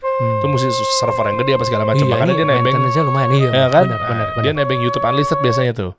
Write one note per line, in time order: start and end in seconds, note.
0.02 2.27 C5
2.27 3.39 C#5
3.39 4.52 D#5
4.53 5.66 C#5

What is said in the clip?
Hmm. Itu mesti server yang gede apa segala macam. Iya, Makanya dia nebeng, lumayan. Iya, ya kan? benar, Nah, benar, dia benar. nebeng YouTube Unlisted biasanya tuh.